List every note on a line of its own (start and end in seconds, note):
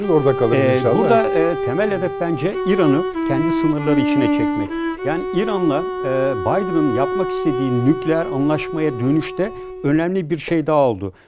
0.02 2.52 G4
2.53 3.14 F#4
3.14 3.75 E4
3.75 4.69 D4
4.69 4.98 E4
4.98 9.98 F#4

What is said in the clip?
Şimdi, orada kalırız e, inşallah. Burada e, temel hedef bence İran'ı kendi sınırları içine çekmek. Yani İran'la e, Biden'ın yapmak istediği nükleer anlaşmaya dönüşte önemli bir şey daha oldu.